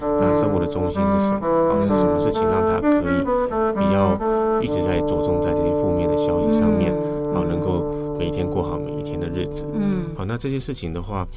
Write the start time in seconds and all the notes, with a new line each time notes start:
0.00 D3
0.94 G3
1.40 E3
1.87 D3
2.33 A3
2.81 D4
3.03 C#4
3.24 B3
3.49 A3
3.74 G3
4.18 A3
4.63 D3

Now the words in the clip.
那生活的中心是什么？好，是什么事情让他可以比较一直在着重在这些负面的消息上面，好，能够每天过好每一天的日子，嗯，好，那这些事情的话，